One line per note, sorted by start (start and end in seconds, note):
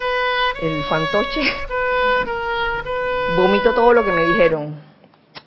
0.00 0.54 B4
0.54 1.67 C#5
1.69 2.26 B4
2.26 2.82 A#4
2.85 3.95 B4
3.95 4.51 C#5